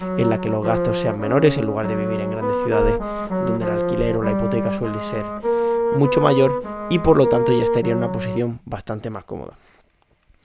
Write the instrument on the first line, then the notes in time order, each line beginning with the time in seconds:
bassoon
0.00 F#3
0.62 F3
1.17 C#3
1.82 F#3
2.39 B3
2.70 A#3
2.98 G#3
3.29 F#3
3.59 F3
4.21 G3
4.81 G#3
5.41 A#3
6.01 B3
6.63 G#3
7.21 A#3
7.81 F#3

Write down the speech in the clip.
en la que los gastos sean menores en lugar de vivir en grandes ciudades donde el alquiler o la hipoteca suele ser mucho mayor y por lo tanto ya estaría en una posición bastante más cómoda.